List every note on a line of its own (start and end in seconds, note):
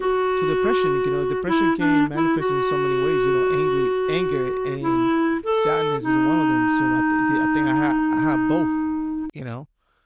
0.00 1.46 F#4
1.46 1.76 E4
1.77 2.07 D4
2.14 2.38 E4
2.38 4.78 F#4
4.80 5.40 E4
5.43 6.01 A4
6.01 9.30 D#4